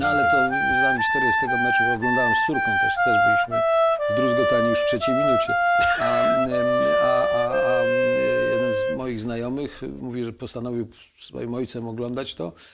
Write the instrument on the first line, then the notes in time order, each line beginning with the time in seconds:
clarinet
0.00 F5
0.50 G5
0.97 A5
1.46 G5
2.01 A5
2.52 G5
2.96 F5
3.50 E5
3.98 D5
5.00 E5
5.46 F5
5.97 E5
6.50 D5
7.49 C5